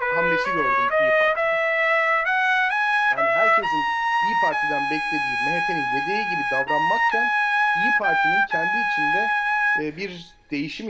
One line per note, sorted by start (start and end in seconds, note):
0.00 0.44 B4
0.44 0.89 C#5
0.90 1.35 D#5
1.35 2.25 E5
2.25 2.70 F#5
2.70 3.15 G#5
3.16 3.61 E5
3.62 4.51 A#5
4.51 6.66 G#5
6.67 7.11 A#5
7.11 8.01 G#5
8.02 8.47 G5
8.49 9.84 G#5